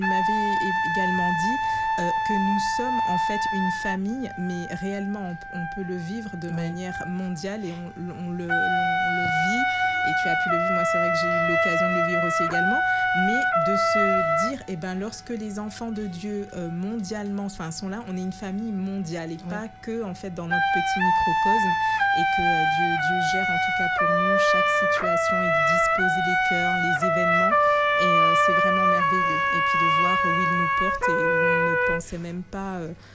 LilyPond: \new Staff \with { instrumentName = "trumpet" } { \time 4/4 \tempo 4 = 60 a''1 | g''1~ | g''8 fis''2 e''4.~ | e''8 fis''4 e''4 fis''4.~ |
fis''1~ | fis''8 g''8 a''4 g''4 fis''4 | d''4 e''4 fis''4 e''8 d''8~ | d''4 cis''2 b'4 | }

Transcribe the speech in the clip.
m'avais également dit euh, que nous sommes en fait une famille, mais réellement, on, on peut le vivre de manière mondiale et on, on le, on le vit. Et tu as pu le vivre. Moi, c'est vrai que j'ai eu l'occasion de le vivre aussi également. Mais de se dire, eh ben, lorsque les enfants de Dieu euh, mondialement sont là, on est une famille mondiale et pas que en fait dans notre petit microcosme et que euh, Dieu, Dieu gère en tout cas pour nous chaque situation, il dispose les cœurs, les événements et euh, c'est vraiment merveilleux. Et puis de voir où il nous porte et où on ne pensait même pas euh,